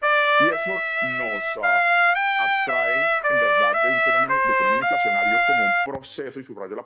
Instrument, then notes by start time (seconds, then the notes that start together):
trumpet
0.02 D5
0.52 E5
1.62 F5
2.15 G5
2.68 E5
3.23 D5
3.73 E5
4.29 C5
4.81 F5